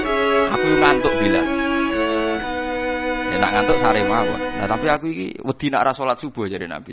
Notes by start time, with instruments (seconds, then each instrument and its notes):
0.00 cello C#4, viola G#4, violin C#5 E5
0.50 cello D#4, viola F#4, violin B4 F#5
0.99 cello E4, viola E4, violin G#5
1.44 cello C#4, violin C#5
1.92 cello A3, violin F#5
2.42 cello B3, viola D#4, violin B4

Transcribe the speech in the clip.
Aku yang ngantuk Bilal. Ya, nak ngantuk sare mawon. Nah tapi aku iki wedi nak ra salat subuh jadi Nabi.